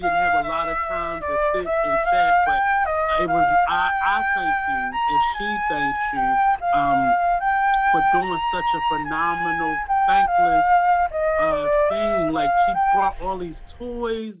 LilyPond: \new Staff \with { instrumentName = "flute" } { \time 4/4 \tempo 4 = 146 f''4 e''2 d''4 | e''4 f''4 g''4 dis''4 | f''4 g''2. | ais''4 gis''2 g''4 |
f''2 g''2 | ais''2 gis''2 | g''4 f''2 dis''4 | d''4 e''4 f''4 g''4 | }